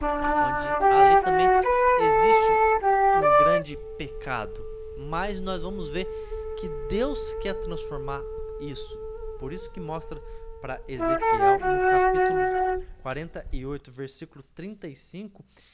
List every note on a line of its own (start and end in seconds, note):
0.01 0.80 D4
0.80 1.20 G4
1.22 1.62 F#4
1.63 1.99 B4
1.99 2.79 A4
2.81 3.21 G4
3.21 3.61 D5
3.61 10.97 A4
10.97 11.17 E4
11.21 11.38 A4
11.38 11.58 G4
11.60 12.80 F#4